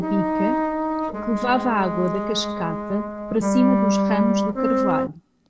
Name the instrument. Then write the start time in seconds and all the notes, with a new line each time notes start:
bassoon
0.00 D#4
1.13 G#3
3.40 G3
4.53 C4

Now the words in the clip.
bica que levava a água da cascata para cima dos ramos do carvalho